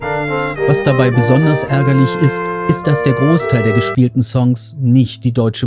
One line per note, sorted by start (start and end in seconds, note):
0.00 0.56 D3
0.00 0.28 D4
0.00 0.27 A#4
0.00 0.55 F5
0.28 0.56 C4
0.28 0.56 A4
0.55 1.13 G3
0.55 0.85 A#3
0.55 1.12 G4
0.55 1.11 D#5
0.87 1.13 C4
1.11 1.69 A#3
1.11 1.41 D4
1.11 1.39 F4
1.11 1.67 D5
1.39 1.69 D#4
1.39 1.67 G4
1.68 2.83 F3
1.68 3.40 F4
1.68 2.83 A4
1.68 2.81 C5
2.83 3.40 A#3
2.83 3.95 A#4
2.83 3.39 D5
3.39 3.69 A3
3.39 3.95 G4
3.39 3.95 E5
3.69 3.95 G3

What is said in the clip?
Was dabei besonders ärgerlich ist, ist, dass der Großteil der gespielten Songs nicht die deutsche